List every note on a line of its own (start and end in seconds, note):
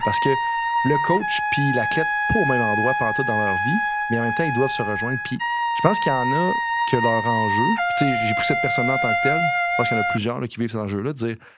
0.00 1.20 A#5
1.20 5.39 G#5
5.39 7.77 A#5
7.77 10.17 F5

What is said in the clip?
Parce que le coach puis l'athlète, pas au même endroit pendant tout dans leur vie, mais en même temps, ils doivent se rejoindre. Puis je pense qu'il y en a que leur enjeu, puis j'ai pris cette personne-là en tant que telle, je pense qu'il y en a plusieurs qui vivent cet enjeu-là, de dire